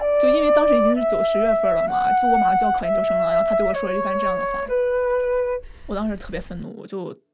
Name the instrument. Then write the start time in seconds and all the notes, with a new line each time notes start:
flute
0.00 D5
0.94 E5
1.87 F#5
2.81 E5
3.73 C#5
4.68 B4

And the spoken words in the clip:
就因为当时已经是九十月份了嘛，就我马上就要考研究生了，然后他对我说了一番这样的话，我当时特别愤怒，我就